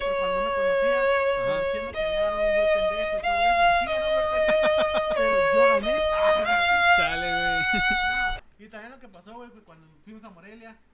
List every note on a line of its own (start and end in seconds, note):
0.00 1.92 C#5
1.94 3.23 D#5
3.23 3.87 F5
3.87 5.16 D#5
5.16 5.80 C#5
5.82 6.45 D#5
6.45 7.09 F5
7.09 8.38 F#5